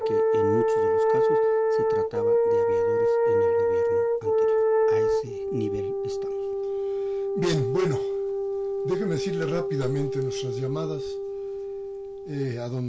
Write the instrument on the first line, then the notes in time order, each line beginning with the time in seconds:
horn
0.00 A4
2.12 A#4
4.22 A4
5.25 G4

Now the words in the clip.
que en muchos de los casos se trataba de aviadores en el gobierno anterior. A ese nivel estamos. Bien, bueno, déjeme decirle rápidamente nuestras llamadas eh, a don